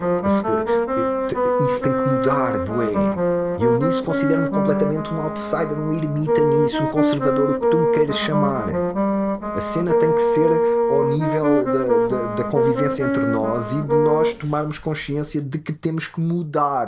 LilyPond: \new Staff \with { instrumentName = "bassoon" } { \time 4/4 \tempo 4 = 134 f8 g8 a8 ais8 c'4 b4 | c'2 gis8 g8 f4 | ais8 c'8 cis'4 g4 gis4~ | gis2 ais4 dis'8 d'8 |
c'4 ais4 gis8 g8 gis8 f8 | g4 gis4 ais2~ | ais4 dis'8 d'8 c'8 ais8 gis4 | ais8 c'8 cis'4 gis4 ais4 | }